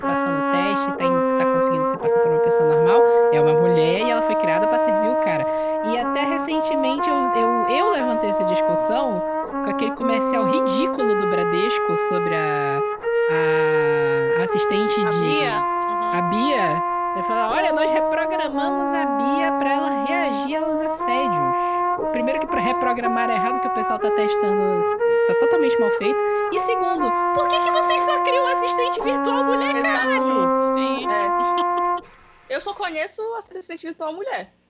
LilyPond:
\new Staff \with { instrumentName = "trombone" } { \time 4/4 \tempo 4 = 60 cis'4 c'4 ais2 | dis'2 cis'8 dis'8 f'4 | dis'4. cis'8 c'4 gis'4~ | gis'4 ais'4. gis'4 f'8~ |
f'4. dis'4 cis'4.~ | cis'8 dis'8 f'4 dis'8 f'8 fis'4 | gis'4 ais'4 gis'8 fis'8 f'4~ | f'4 cis'4 c'4 f'4 | }